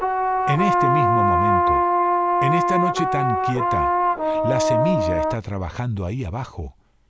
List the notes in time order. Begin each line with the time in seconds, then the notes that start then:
0.00 F#4
0.57 F4
2.95 F#4
3.57 F4
4.17 D#4